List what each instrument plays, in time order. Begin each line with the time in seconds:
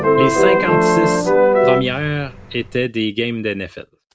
0.00 tuba A3, trombone C4, horn E4, trumpet C5
0.33 tuba G3, trombone B3
0.61 tuba F3, trombone A3, horn D4
1.23 tuba G3, trombone B3, trumpet B4
1.54 horn F#4, trumpet E5